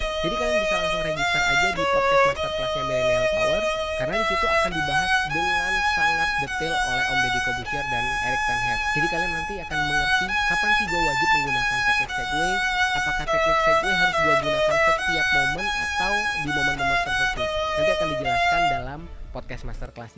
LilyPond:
\new Staff \with { instrumentName = "violin" } { \time 4/4 \tempo 4 = 102 dis''2 f''4 cis''4 | dis''2. e''4 | fis''4 gis''2 fis''4~ | fis''4 gis''2.~ |
gis''8 fis''4 gis''4 a''4 gis''8~ | gis''8 fis''2 e''4 fis''8 | e''8 dis''8 e''8 fis''4 gis''4. | fis''8 f''8 fis''8 dis''4. f''4 | }